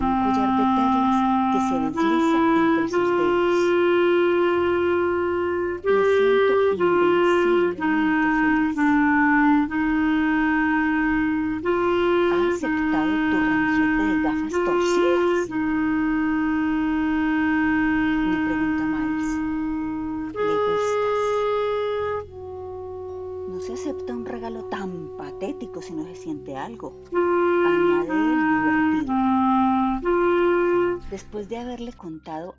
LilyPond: \new Staff \with { instrumentName = "clarinet" } { \time 4/4 \tempo 4 = 62 c'2 e'4 f'4~ | f'2 g'4 f'4 | dis'4 d'4 dis'2 | f'4 dis'2 f'4 |
dis'1~ | dis'4 gis'2 fis'4~ | fis'1 | f'4 dis'4 c'4 f'4 | }